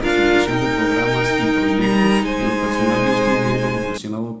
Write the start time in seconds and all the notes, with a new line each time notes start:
0.00 D4 F4 A#4 F5
0.46 D#4 G5
1.79 G3 A#5
2.22 G#3 C5 G#5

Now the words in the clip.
la subdirección de programas y proyectos. En lo personal yo estoy viendo relacionado